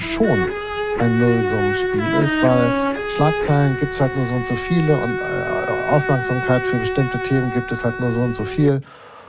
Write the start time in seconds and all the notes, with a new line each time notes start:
0.01 E4
0.23 F#4
0.48 G#4
1.01 F#4
1.98 E4
2.23 D#4
2.47 C#4
2.95 G#4
3.48 F#4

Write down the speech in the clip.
schon ein Nullsummenspiel ist, weil Schlagzeilen gibt es halt nur so und so viele und äh, Aufmerksamkeit für bestimmte Themen gibt es halt nur so und so viel.